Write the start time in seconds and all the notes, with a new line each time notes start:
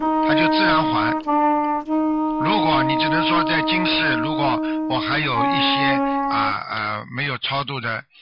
0.00 D#4
1.23 D4
1.83 D#4
5.30 C#4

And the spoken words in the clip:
它就自然还。如果你只能说在今世，如果我还有一些啊啊没有超度的